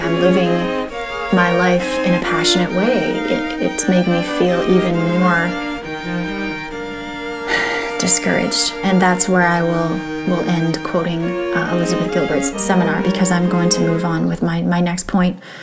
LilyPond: <<
  \new Staff \with { instrumentName = "violin" } { \time 4/4 \tempo 4 = 134 cis''4 dis''4 f''4 g''4 | gis''4 f''4 g''4 f''4 | g''2 dis''4 f''4~ | f''4 g''2 f''4~ |
f''1~ | f''4 g''2.~ | g''4 cis''4 dis''4 f''4 | dis''4 cis''4 c''2 | }
  \new Staff \with { instrumentName = "violin" } { \time 4/4 gis'2 cis''2 | c''4 ais'2.~ | ais'4 d''4 g'4 c''4 | ais'1~ |
ais'1~ | ais'1~ | ais'2 gis'2 | ais'2 gis'2 | }
  \new Staff \with { instrumentName = "viola" } { \time 4/4 f'4 dis'4 ais'8 gis'8 ais'4 | dis'4 f'4 dis'2~ | dis'4 d'4 dis'2 | d'4 dis'2 d'4~ |
d'1~ | d'4 dis'2.~ | dis'4 f'4 dis'4 cis'4 | ais4 dis'2. | }
  \new Staff \with { instrumentName = "cello" } { \time 4/4 cis'4 c'4 ais2 | c'4 d'4 dis'2~ | dis'8 d'8 c'8 b8 c'8 ais8 gis4 | ais4 dis8 f8 g8 dis8 ais4~ |
ais1~ | ais4 dis2.~ | dis4 ais4 c'4 cis'4 | g2 gis2 | }
>>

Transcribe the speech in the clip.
I'm living my life in a passionate way. It, it's made me feel even more discouraged. And that's where I will will end quoting uh, Elizabeth Gilbert's seminar because I'm going to move on with my my next point